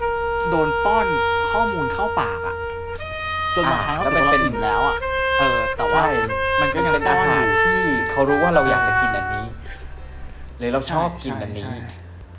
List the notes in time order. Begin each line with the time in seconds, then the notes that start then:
0.00 A#4
2.98 D#5
4.00 D5
4.52 A#4
5.00 C5
5.77 A#4
6.02 A4
6.28 C5
6.75 A#4
7.00 A4
8.27 G4
8.51 F#4